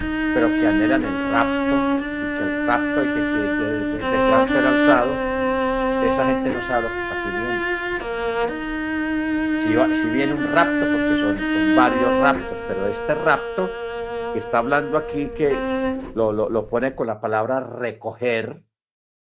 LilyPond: \new Staff \with { instrumentName = "cello" } { \time 4/4 \tempo 4 = 120 dis'2 cis'2 | d'1 | c'4 d'4 c'2~ | c'4 f'2. |
ais4 dis'2.~ | dis'8. d'2 dis'4 c'16~ | c'8. ais2.~ ais16~ | ais2. c'4 | }